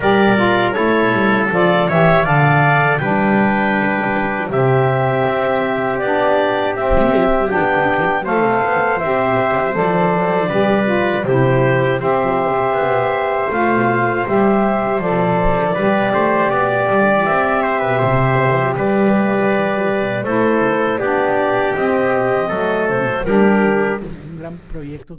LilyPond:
<<
  \new Staff \with { instrumentName = "clarinet" } { \time 4/4 \tempo 4 = 80 d''4 cis''4 d''8 e''8 f''4 | g''2 e''2 | d''4 e''4 g''4 f''4 | e''4 d''2 c''4 |
e''2 f''4 e''4 | d''2. e''4~ | e''4 d''2 c''4 | d''4 dis''4. c''8 ais'4 | }
  \new Staff \with { instrumentName = "trumpet" } { \time 4/4 ais'4 a'4. cis''8 d''4 | b'2 g'2~ | g'2. c''4~ | c''2 b'4 g'4 |
c''1~ | c''4 b'8 c''8 d''4. c''16 b'16 | c''4 b'2 a'4 | g'2 a'4 g'4 | }
  \new Staff \with { instrumentName = "saxophone" } { \time 4/4 g'8 f'8 e'4 f'8 g'8 a'4 | d'2 c'2 | d'4 c'4 d'4 a'4 | g'4 a'4 g'8 f'8 e'4 |
g'2 f'4 g'4 | a'4 g'2.~ | g'2. e'4 | d'4 c'4 a4 d'4 | }
  \new Staff \with { instrumentName = "double bass" } { \time 4/4 g4 a8 g8 f8 e8 d4 | g2 c4 c'4 | b4 c'4 b4 a8 b8 | c'4 f4 g4 c4 |
c'4 b4 a4 g4 | f4 g8 a8 b8 g8 c'4 | c4 g2 a4 | b4 c'4 fis4 g4 | }
>>